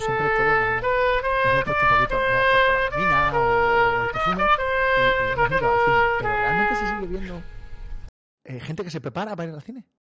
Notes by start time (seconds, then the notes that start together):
0.00 A4
0.82 B4
1.23 C5
1.66 D5
2.10 C5
2.91 D5
3.32 A#4
4.13 D#5
4.38 D5
4.58 C5
5.36 A#4
5.50 C5
5.61 A#4
6.23 G#4